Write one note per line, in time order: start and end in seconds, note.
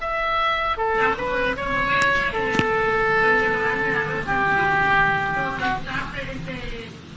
0.00 0.77 E5
0.77 1.15 A4
1.17 1.56 B4
1.56 2.33 C#5
2.33 4.25 A4
4.26 5.60 G4
5.60 5.79 F#4